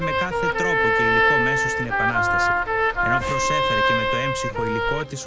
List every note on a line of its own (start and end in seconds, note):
0.00 0.27 C5
0.30 0.53 A#4
0.53 1.86 A4
1.89 2.12 G4
2.12 2.65 F4
2.66 2.92 A4
2.95 3.20 F4
3.20 4.53 C5
4.54 5.04 A#4